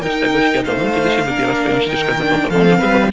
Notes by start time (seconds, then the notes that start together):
0.00 D#4 A#4 G5
0.64 A3 C5 F5
1.25 A#3 D4 A#4
1.85 D#3 D#4 G5
2.20 D4
2.49 F3 C4 A4 F5
2.78 G3 B4